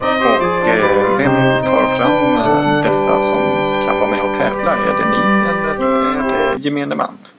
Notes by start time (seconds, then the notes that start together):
0.00 C4 D#4 D5 D#5
0.17 G4 C5
0.39 F3 G#4 D5
0.61 D4
0.78 G3 G4 B4
1.01 F4
1.21 C3 D#4 G4 C5
1.62 C4 C5 G5
2.01 D4 B4
2.43 D3 A4 F#5
2.84 G3 B4 G5
4.52 G4 D5
5.76 C4 C5 E5
6.16 E4 G4 C5
6.36 A#3